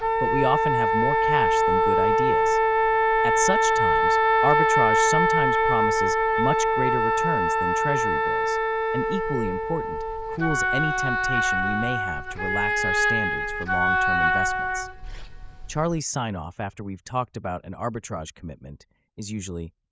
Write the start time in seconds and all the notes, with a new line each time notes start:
0.00 A4
10.38 F#4
12.37 G#4
13.66 F#4